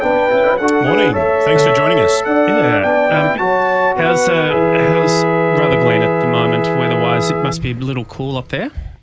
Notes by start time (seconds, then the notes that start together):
0.00 B3 D4 B4 G5
0.29 C#4 E4
0.57 D4 F#4 A4 F#5
0.85 G#4 B4
1.12 A3 A4 C#5 E5
2.24 D4 D5 F#5
2.82 B3 D4 G5
3.11 E4
3.37 F#3 F#4 C#5 A5
3.95 B3 B4 F#5
4.48 E3 G#4 E5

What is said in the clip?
Morning, Richo. Morning. Thanks for joining us. Yeah. Thanks for having Um, me. how's, uh, how's Rutherglen at the moment, weather-wise? It must be a little cool up there.